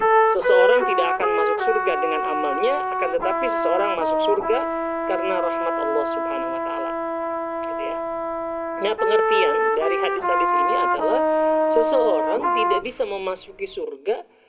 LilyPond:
\new Staff \with { instrumentName = "trombone" } { \time 4/4 \tempo 4 = 150 a'4 b'4 fis'4 gis'4 | fis'1 | e'2 dis'4 e'4~ | e'1~ |
e'1~ | e'2~ e'8 a'4.~ | a'8 g'4 f'2 dis'8~ | dis'2. f'4 | }